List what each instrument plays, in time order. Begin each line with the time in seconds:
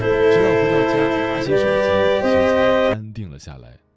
0.00 tuba A3, cello E4, horn A4, clarinet C5
1.46 tuba G3, cello G4, horn B4, clarinet D5
2.21 tuba C4, horn C5, clarinet D#5